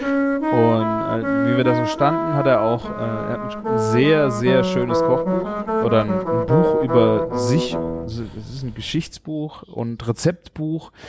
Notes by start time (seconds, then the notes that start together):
0.00 C#4
0.40 D#4
0.77 E4
1.21 C#4
1.62 D#4
1.97 E4
2.83 G#3
3.63 A3
4.01 G#3
4.45 F#3
4.87 E3
5.24 F#3
5.43 G#3
5.66 A3
5.86 G#3
6.06 F#3
6.24 E3
6.47 D#3
6.86 E3
7.29 B2
7.68 E2